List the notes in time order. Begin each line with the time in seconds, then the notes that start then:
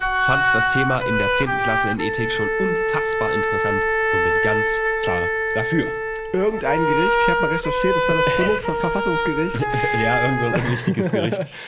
0.00 F#4
1.00 B4
1.45 G4
1.98 A4
6.64 A#4
7.63 B4
8.63 A#4
9.59 G#4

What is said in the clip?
Fand das Thema in der 10. Klasse in Ethik schon unfassbar interessant und bin ganz klar dafür. Irgendein Gericht, ich habe mal recherchiert, das war das Bundesverfassungsgericht, Ja, irgend so ein unwichtiges Gericht.